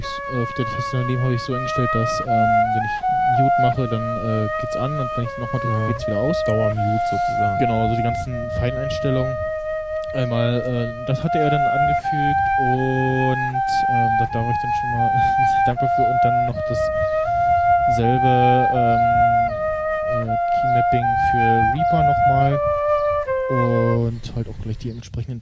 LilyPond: \new Staff \with { instrumentName = "flute" } { \time 4/4 \tempo 4 = 80 cis''2 dis''4 f''8 fis''16 gis''16 | fis''8 f''8 dis''2 cis''4 | dis''4 f''2 dis''4~ | dis''2. f''4 |
g''4 gis''4 g''4 gis''4 | g''4 f''4 dis''4 f''4 | g''4 f''4 dis''4 f''4 | g''4 f''4 d''4 c''4 | }